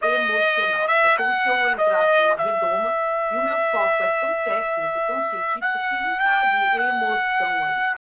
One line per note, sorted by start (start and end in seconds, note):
0.01 0.87 D#5
0.87 1.17 E5
1.18 1.76 F#5
1.77 2.36 D#5
2.38 5.61 E5
5.61 6.19 F#5
6.19 6.78 G5
6.78 7.95 F#5